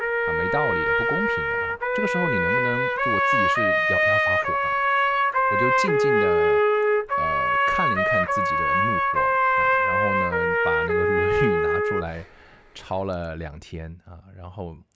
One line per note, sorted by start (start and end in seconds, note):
0.00 1.76 A#4
1.80 2.97 B4
2.97 3.55 C#5
3.55 4.43 D#5
4.44 5.32 C#5
5.33 5.87 C5
5.87 7.05 G#4
7.09 7.95 C#5
7.95 8.25 D#5
8.26 9.14 C#5
9.14 10.31 C5
10.31 10.88 A#4
10.88 12.06 G#4